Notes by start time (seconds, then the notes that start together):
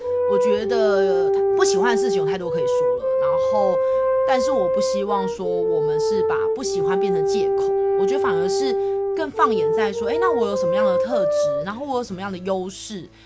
0.00 B4
0.60 G4
2.40 B4
3.00 C5
5.07 A#4
5.41 A4
6.60 G4
9.33 A4
9.92 A#4
10.50 C5
11.09 D5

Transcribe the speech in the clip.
我觉得不喜欢的事情有太多可以说了，然后，但是我不希望说我们是把不喜欢变成借口，我觉得反而是更放眼在说，哎，那我有什么样的特质，然后我有什么样的优势。